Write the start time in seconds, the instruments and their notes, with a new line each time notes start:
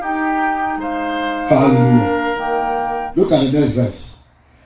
0.00 bassoon D#4, clarinet D#4, oboe G4, flute G5
0.76 bassoon G#3, oboe C5, flute F5
1.56 bassoon A#3, clarinet D4, oboe A#4
2.34 bassoon D#3, clarinet A#3, flute G5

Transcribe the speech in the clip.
Hallelujah. Look at the next verse.